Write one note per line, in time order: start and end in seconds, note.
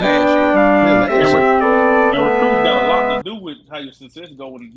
0.00 0.53 B3
0.00 1.08 D4
0.00 1.07 D5
0.00 0.56 G5
0.53 1.06 G3
0.53 1.08 F5
1.08 2.16 C4
1.08 1.60 C4
1.08 1.61 G4
1.08 1.60 E5
1.60 2.14 B3
1.60 2.14 A4
1.60 2.12 D5
2.12 2.68 A3
2.12 3.22 B3
2.12 3.22 B4
2.12 3.20 E5
2.68 3.22 G#3